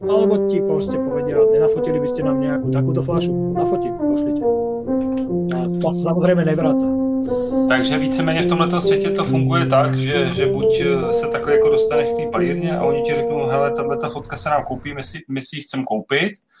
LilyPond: \new Staff \with { instrumentName = "tuba" } { \time 4/4 \tempo 4 = 136 g2 c'8 b8 a4 | b4 c'4 c4 f4 | f'4 d'4 ais4 c'4 | f2. c'4~ |
c'8 b8 c'2 f4 | g4 c2 f8 g8 | a8 f8 ais4 a4 ais4 | f4 ais2. | }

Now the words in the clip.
Alebo ti proste povedia, nenafotili by ste nám nejakú takúto flašu. Nafotím, pošlite. A to sa samozrejme nevraca. Takže víceméně v tomto světě to funguje tak, že, že buď eh, se takhle jako dostaneš k té palírně a oni ti řeknou, hele, tato fotka se nám koupí, my si, my si ji chceme koupit,